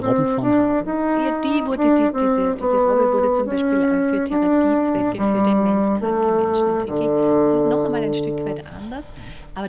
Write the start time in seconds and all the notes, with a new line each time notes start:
0.00 C4
0.41 D4
0.85 D#4
1.76 D4
2.12 C4
2.59 B3
3.45 C#4
4.29 D4
5.17 G3
6.00 A3
6.87 D3